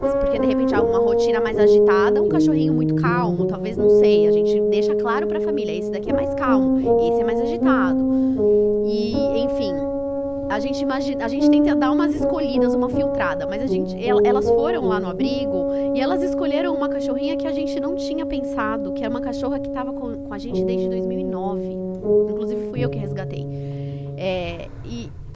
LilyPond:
\new Staff \with { instrumentName = "tuba" } { \time 4/4 \tempo 4 = 79 cis'8 c'8 ais4 gis4 dis4 | f8 fis8 gis2. | cis'8 c'8 ais4 c'4 gis4 | cis'2. d'4 |
cis'8 b8 cis'4 fis8 gis8 ais8 fis8 | cis'1~ | cis'2. fis4~ | fis4 gis4 cis2 | }